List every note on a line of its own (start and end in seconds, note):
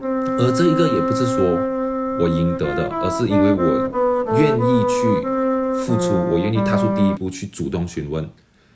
0.00 2.61 C4
2.61 2.89 F4
2.89 3.22 E4
3.29 3.56 D4
3.56 3.89 C4
3.92 4.24 B3
4.25 4.57 A3
4.57 5.21 B3
5.21 5.86 C4
5.86 6.51 F3
6.54 7.17 G3